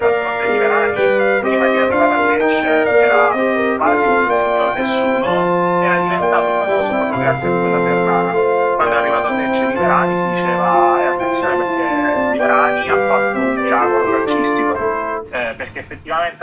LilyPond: <<
  \new Staff \with { instrumentName = "trumpet" } { \time 4/4 \tempo 4 = 126 f''2 g''8 f''8 dis''4 | f''4 g''4 f''4 dis''4 | f''4 g''2 a''4~ | a''4 g''2 f''4~ |
f''2~ f''8 g''4.~ | g''8 a''2. g''8 | a''2 g''4 f''4 | e''8 d''8 c''4 d''4 c''4 | }
  \new Staff \with { instrumentName = "horn" } { \time 4/4 d''2. c''4~ | c''8 ais'4 dis''8 d''4 c''8 ais'8 | a'4 d''4 c''2~ | c''8. e''16 d''2 c''16 ais'16 a'8~ |
a'4. c''4 d''4 c''8~ | c''1~ | c''4 d''2 b'4 | c''8 b'8 a'2. | }
  \new Staff \with { instrumentName = "trombone" } { \time 4/4 ais'2 b'4 g'4 | f'4 dis'8 ais'4 gis'8 g'4 | f'2 e'4 f'4~ | f'2 e'16 d'16 e'4 c'8~ |
c'4. f'2 e'8~ | e'8 f'2.~ f'8~ | f'2 g'2~ | g'4 a'8 g'8 f'4 e'4 | }
  \new Staff \with { instrumentName = "tuba" } { \time 4/4 ais4 gis4 g4 c'4 | d'4 dis'4 ais4 c'4 | d'8 c'8 ais4 c'4 f4~ | f4 ais4 g8 c'8 c8 f8~ |
f4. a4 ais4 c'8~ | c'8 f2 f'4 e'8 | f'8 e'8 d'8 c'8 b4 g4 | c'4 f'8 e'8 d'4 a4 | }
>>